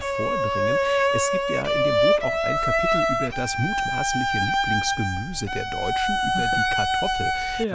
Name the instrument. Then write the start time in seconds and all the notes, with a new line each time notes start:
violin
0.00 C#5
1.65 D5
2.20 E5
3.31 G5
5.46 F#5